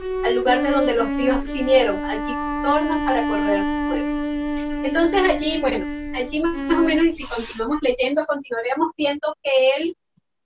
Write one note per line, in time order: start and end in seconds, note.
0.00 0.46 F#4
0.46 0.95 D4
0.97 1.45 C#4
1.46 6.52 D4
6.52 7.00 C#4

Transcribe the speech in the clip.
al lugar de donde los ríos vinieron. Allí tornan para correr de nuevo. Entonces allí, bueno, allí más o menos, y si continuamos leyendo, continuaremos viendo que él